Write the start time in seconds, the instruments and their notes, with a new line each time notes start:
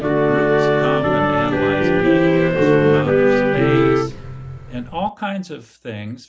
0.00 tuba D3, viola A3, trumpet F#4, clarinet D5
1.02 tuba F#3, viola D4, trumpet A4
1.51 tuba G3, trumpet G4, clarinet B4
1.81 tuba F3
2.03 tuba E3, viola E4, clarinet C5
2.54 tuba D3, viola A3, trumpet F#4
3.02 tuba G3, viola B3, trumpet G4, clarinet B4
3.55 tuba C3, viola E4, clarinet A4